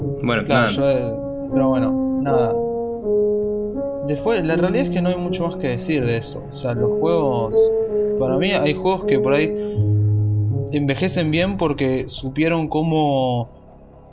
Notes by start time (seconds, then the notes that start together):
0.00 C#3
0.75 C#4
1.50 C4
2.28 A#3
3.02 G#3
3.74 C#4
4.50 F3
5.25 F#3
6.01 C#3
6.75 G#3
7.51 A3
7.88 G#3
8.26 F#3
9.00 G#3
9.75 G#2
10.50 C#3